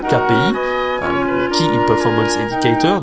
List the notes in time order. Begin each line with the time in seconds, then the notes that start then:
0.00 D#4 F#4 A#4 F#5
0.26 C#4
0.51 B3 D#5 G#5
1.00 C#4 F4 C#5
1.27 B4
1.48 D4 A#4 A#5
1.99 G#5
2.49 D#4 G5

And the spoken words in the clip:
KPI, euh, le Key in Performance Indicator.